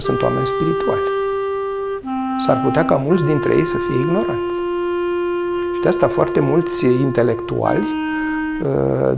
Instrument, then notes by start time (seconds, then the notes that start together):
clarinet
0.02 G4
2.02 C4
3.06 F4
7.63 D#4